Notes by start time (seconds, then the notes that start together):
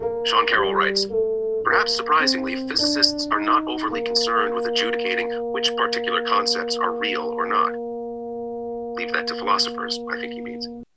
0.00 A#3
0.55 G3
1.09 A3
1.68 A#3
2.19 C4
2.78 D4
3.31 D#4
3.90 A#3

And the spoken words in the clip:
Sean Carroll writes Perhaps surprisingly, physicists are not overly concerned with adjudicating which particular concepts are real or not. Leave that to philosophers, I think he means.